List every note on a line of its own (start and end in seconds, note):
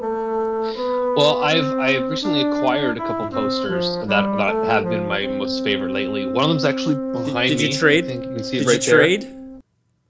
0.00 0.74 A3
0.74 1.48 B3
1.48 2.21 C4
2.21 2.95 D4
2.98 3.31 E4
3.31 3.68 C4
3.68 4.05 F3
4.06 4.43 G3
4.45 4.82 A3
4.82 5.19 F3
5.19 9.61 C4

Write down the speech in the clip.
Well, I've I've recently acquired a couple Mhm. posters that that have been my most favorite lately. One of them's actually behind did you me. trade? I think you can see it Did right you there. trade?